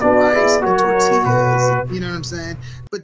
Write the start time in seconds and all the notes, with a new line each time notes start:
0.00 B3 D4 F#4 D5
0.32 E4 G#4
0.61 F#3 F#4 A#4 C#5
1.24 B2 B4